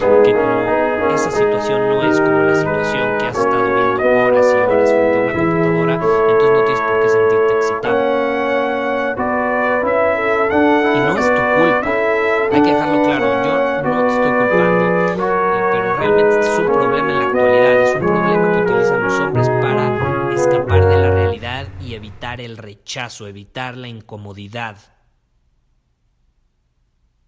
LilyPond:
<<
  \new Staff \with { instrumentName = "trumpet" } { \time 4/4 \tempo 4 = 90 gis'2. ais'4 | b'4 cis''4 dis''8 d''8 e''4~ | e''4 cis''2~ cis''8. fis''16~ | fis''4.~ fis''16 d''4 e''4 fis''16~ |
fis''8. d''4 e''4 fis''4~ fis''16~ | fis''8. d''2 cis''4~ cis''16 | b'4 cis''4 dis''4 cis''8 b'8 | ais'4 gis'2 fis'4 | }
  \new Staff \with { instrumentName = "horn" } { \time 4/4 dis'2 gis'4 g'4 | gis'4 fis'2 e'4 | gis'4 a'2~ a'8. cis''16~ | cis''4.~ cis''16 b'4. a'8.~ |
a'8. b'4 a'4. b'8 cis''16~ | cis''8. b'2 ais'4~ ais'16 | gis'4. fis'4. gis'4~ | gis'8 fis'4. f'4 cis'4 | }
  \new Staff \with { instrumentName = "trombone" } { \time 4/4 b8 cis'8 dis'8 cis'8 dis'2~ | dis'4 cis'4 b2 | e'2.~ e'8. cis'16~ | cis'4.~ cis'16 fis'4 e'4 d'16~ |
d'16 e'8 fis'4 e'4 d'4 cis'16~ | cis'8. fis'4 gis'4 fis'4~ fis'16 | dis'4 cis'4 b4 gis4 | ais8 cis'8 dis'8 gis8 cis'8 b8 ais4 | }
  \new Staff \with { instrumentName = "tuba" } { \time 4/4 gis8 ais8 b8 ais8 gis4 dis4 | gis4 ais4 b4 gis4 | e4 a2~ a8. ais16~ | ais4.~ ais16 b4 cis'4 d'16~ |
d'8 cis'16 b4 cis'4 d'4 ais16~ | ais8. b4 f4 fis4~ fis16 | gis4 ais4 b4 f4 | fis4 b,4 cis4 fis,4 | }
>>